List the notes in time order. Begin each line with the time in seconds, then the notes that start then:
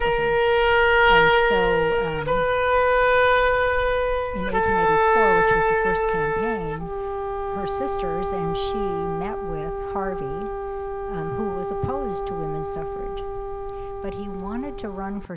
0.00 A#4
2.26 B4
4.52 A4
6.78 G4